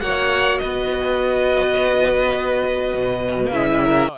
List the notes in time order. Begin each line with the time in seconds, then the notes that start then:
0.00 A#3 F#4 C#5 F#5
0.58 B3 B4 D#5
2.94 B2
3.51 C#3 E4 E5
3.83 A#4